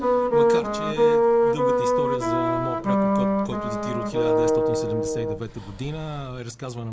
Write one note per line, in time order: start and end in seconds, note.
0.00 0.30 B3
0.30 0.61 A#3
0.62 0.93 G#3
0.95 1.55 A#3
1.55 2.18 B3
2.19 2.82 E4
2.84 3.47 G3
3.50 4.11 G#3
4.11 5.38 D#3